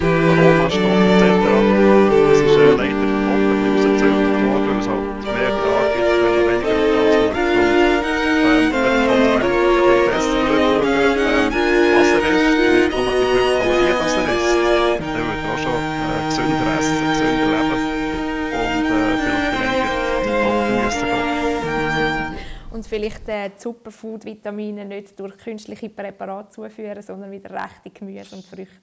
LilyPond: <<
  \new Staff \with { instrumentName = "violin" } { \time 4/4 \tempo 4 = 86 b'4 d''4 b'4 a'4 | g'2.~ g'8 d''8~ | d''4. dis''4 f''4 fis''8~ | fis''8 f''8 dis''8 cis''4 dis''4 f''8 |
fis''8 gis''4 fis''4 ais''4 gis''8~ | gis''4. g''2~ g''8~ | g''2~ g''8 f''8 g''4~ | g''4 f''2 g''4 | }
  \new Staff \with { instrumentName = "violin" } { \time 4/4 g'4 a'4. g'4 fis'8 | d'2.~ d'8 ais'8~ | ais'4. a'4 ais'4.~ | ais'8 c''4 ais'4. gis'4~ |
gis'8 ais'2 dis''4.~ | dis''8 d''4 ais'2~ ais'8~ | ais'1 | c''2 ais'2 | }
  \new Staff \with { instrumentName = "viola" } { \time 4/4 e'4 d'2~ d'8. c'16 | ais2.~ ais8 g'8~ | g'8 f'4 dis'4 f'4 dis'8~ | dis'8 c'4 f'4 dis'4 cis'8 |
dis'8 f'4 dis'8 f'8 fis'4 f'8 | dis'8 f'4 dis'2~ dis'8~ | dis'1~ | dis'2 d'4 ais4 | }
  \new Staff \with { instrumentName = "cello" } { \time 4/4 e4 fis4 g4 d4 | g1 | a8 ais4 c'4 d'4 dis'8~ | dis'8 a4 ais4 c'4 cis'8~ |
cis'8 d'4 dis'4 b4.~ | b8 ais4 dis2~ dis8~ | dis2 dis'4. d'8 | c'8 ais8 gis4 ais4 dis4 | }
>>